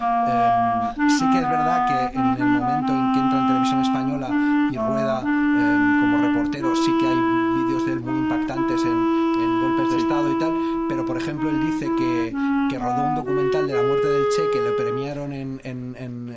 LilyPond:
\new Staff \with { instrumentName = "clarinet" } { \time 4/4 \tempo 4 = 127 ais2 d'8 c'8 b4~ | b8 c'8 d'8 b8 c'2~ | c'4 d'4 a4 d'4~ | d'2 e'2~ |
e'4 dis'4 e'2~ | e'1 | dis'4 e'4 cis'4 b4 | fis'4 gis'2. | }